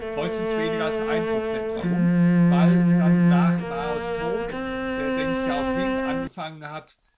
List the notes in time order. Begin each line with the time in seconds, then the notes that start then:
0.00 A3
1.82 F3
3.59 A#3
4.51 C4